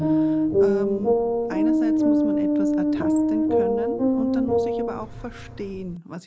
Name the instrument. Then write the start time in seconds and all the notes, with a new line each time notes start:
tuba
0.00 D#4
0.52 G3
1.04 A#3
1.51 D#4
1.99 D4
2.99 D#4
3.49 A#3
3.98 C4
4.48 A#3